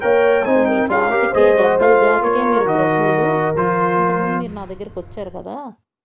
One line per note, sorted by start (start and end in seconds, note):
0.00 0.46 A#3
0.00 0.45 A#4
0.00 0.46 C#5
0.00 0.44 G5
0.44 0.88 C4
0.44 0.88 D#4
0.44 0.67 C5
0.44 0.65 G#5
0.65 0.89 A#4
0.65 0.88 G5
0.88 1.32 C#4
0.88 1.10 F4
0.88 1.09 G#4
0.88 1.34 F5
1.09 1.32 G4
1.09 1.30 A#4
1.30 1.78 G#3
1.30 1.56 G#4
1.30 2.19 C5
1.30 1.78 D#5
1.57 1.79 F#4
1.79 2.21 A3
1.79 2.65 F4
1.79 2.23 F5
2.21 2.65 A#3
2.21 4.45 A#4
2.21 2.67 C#5
2.65 3.53 D#3
2.65 3.54 F#4
2.65 3.55 D#5
3.55 4.44 F3
3.55 4.45 F4
3.55 4.44 C5